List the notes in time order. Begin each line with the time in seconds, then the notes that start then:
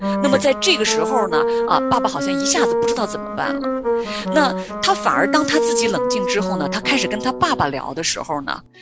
0.00 G3
0.45 G#3
0.84 A3
1.29 A#3
1.69 C4
2.13 C#4
2.54 A#3
2.96 G#3
3.41 C#4
3.60 C4
3.83 A#3
4.03 G#3
4.23 F#3
4.68 G#3
5.09 C#4
5.51 A#3
5.93 B3
6.37 F#3
6.79 B2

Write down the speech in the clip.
那么在这个时候呢啊，爸爸好像一下子不知道怎么办了。那他反而当他自己冷静之后呢，他开始跟他爸爸聊的时候呢，